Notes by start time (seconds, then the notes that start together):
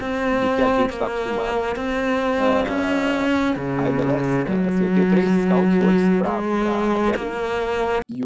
0.00 C4
0.89 A#3
1.75 C4
2.68 C#4
3.55 C#3
4.47 F#3
6.24 G#3
7.16 A#3